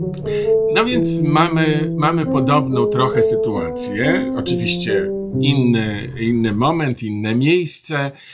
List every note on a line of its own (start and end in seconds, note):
0.00 0.22 F#3
0.24 0.43 G#3
0.43 0.87 A3
0.92 2.25 E3
2.25 2.69 C4
2.71 3.12 G#3
3.12 3.54 A3
3.54 3.98 B3
4.01 4.45 C4
4.45 4.87 F3
4.87 5.32 G3
5.32 5.77 C3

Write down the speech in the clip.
No więc mamy, mamy podobną trochę sytuację. Oczywiście inny, inny moment, inne miejsce,